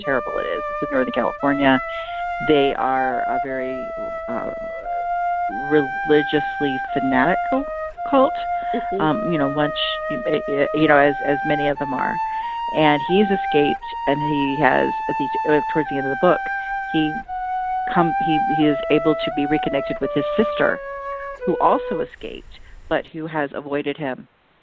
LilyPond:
\new Staff \with { instrumentName = "flute" } { \time 4/4 \tempo 4 = 87 d''2 e''4 f''4 | g''8 f''8 e''2 f''4 | g''2 f''4 dis''8 f''8~ | f''4 dis''2. |
g''4 a''4 ais''4 g''4 | ais''4 a''2 g''4~ | g''4 fis''4 g''4 e''4 | fis''8 e''8 d''4 cis''4 b'4 | }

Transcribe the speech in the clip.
terrible it is. It's in Northern California. They are a very uh, religiously fanatical cult. Mm-hmm. Um, you know, much you know as as many of them are. And he's escaped, and he has at the towards the end of the book, he come he he is able to be reconnected with his sister who also escaped, but who has avoided him